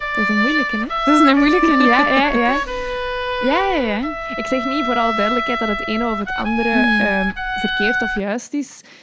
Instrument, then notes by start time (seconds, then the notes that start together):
oboe
0.00 D5
0.89 E5
1.36 D5
2.22 C#5
2.66 B4
4.02 E5
6.25 F#5
6.44 G#5
7.36 F#5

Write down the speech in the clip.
Dat is een moeilijke, hè? Dat is een moeilijke. Ja, ja, ja. Ja, ja, ja. Ik zeg niet voor alle duidelijkheid dat het ene of het andere Mhm. ehm, verkeerd of juist is.